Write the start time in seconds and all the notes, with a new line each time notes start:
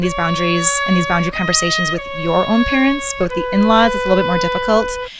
0.01 C#5
1.32 D#5
1.97 C#5
3.29 B4